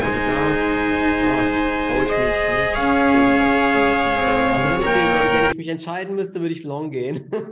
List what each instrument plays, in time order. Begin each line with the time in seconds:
0.00 double bass G#3, cello D#4, viola C5, trumpet G#5
2.05 cello G#4, trumpet D#5
2.73 double bass C#4, viola C#5, trumpet F5
4.14 double bass C4
4.81 double bass A#3, cello A#4, trumpet G5